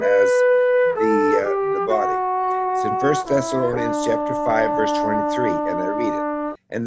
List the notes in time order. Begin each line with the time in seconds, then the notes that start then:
0.00 B4
0.95 A4
1.42 G4
1.89 F#4
3.26 E4
3.75 D4